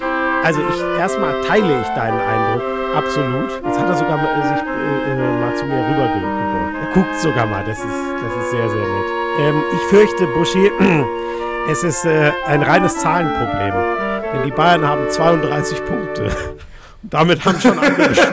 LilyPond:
<<
  \new Staff \with { instrumentName = "flute" } { \time 4/4 \tempo 4 = 116 c''4. d''8 e''4 fis''4 | g''4 e''2 f''4 | g''4 gis''2 g''4 | ais''4 gis''2.~ |
gis''4 ais''2.~ | ais''2. a''4 | g''4 a''8 g''8 f''4 e''4 | d''1 | }
  \new Staff \with { instrumentName = "oboe" } { \time 4/4 g'4 a'8 b'8 c''2 | d''4 c''2 ais'4~ | ais'4 c''4 ais'2~ | ais'4 c''2 cis''4~ |
cis''1~ | cis''2 d''4 c''4~ | c''8 d''8 e''4. d''4 cis''8 | a'1 | }
  \new Staff \with { instrumentName = "clarinet" } { \time 4/4 e'4 f'4 g'4 a'4 | g'2. f'4 | dis'2 f'4 dis'4~ | dis'2. f'4~ |
f'1~ | f'1 | e'4. d'16 cis'16 d'8 f'8 ais'8 a'16 g'16 | fis'1 | }
  \new Staff \with { instrumentName = "bassoon" } { \time 4/4 c'4 f4 c'4 b8 a8 | b4 c'2 d'4 | dis'8 d'8 c'4 d'4 dis'4 | g4 gis2 cis'4 |
b4 ais2.~ | ais2. f'4 | e'8 d'8 cis'8 a8 d'8 ais8 g8 a8 | d1 | }
>>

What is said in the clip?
also ich erstmal teile ich deinen Eindruck absolut. Jetzt hat er sogar mal, äh, sich äh, äh, mal zu mir rüber ge gebeugt. Er guckt sogar mal. Das ist das ist sehr sehr nett. Ähm, ich fürchte, Buschi, es ist äh, ein reines Zahlenproblem, denn die Bayern haben 32 Punkte und damit haben schon andere